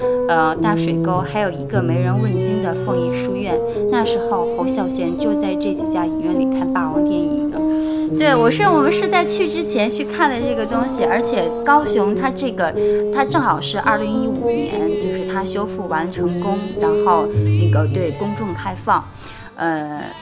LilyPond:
\new Staff \with { instrumentName = "tuba" } { \time 4/4 \tempo 4 = 104 b4 e4 cis4 b,4 | fis4 b4 ais8 gis8 ais4 | c'4 d'4 dis'4 c'4 | d'4 dis'4 dis4 gis4~ |
gis2 cis'8 c'8 ais4~ | ais8 gis8 fis4 gis4 cis4 | cis'8 c'8 ais8 gis8 fis2 | f8 fis8 gis4 gis,4 cis4 | }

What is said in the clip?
呃，大水沟，还有一个没人问津的凤仪书院。那时候侯孝贤就在这几家影院里看霸王电影呢。对，我是我们是在去之前去看的这个东西，而且高雄它这个它正好是二零一五年，就是它修复完成功，然后那个对公众开放，呃，